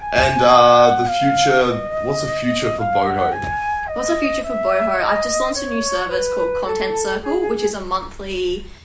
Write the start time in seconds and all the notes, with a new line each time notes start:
0.00 G#5
0.55 F#5
1.07 F5
1.68 D#5
2.78 F5
3.04 F#5
3.32 G#5
3.87 D#5
4.43 E5
4.97 D#5
5.54 C#5
6.09 B4
6.65 A4
7.22 G#4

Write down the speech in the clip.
And uh, the future. What's the future for Boho? What's the future for Boho? I've just launched a new service called Content Circle, which is a monthly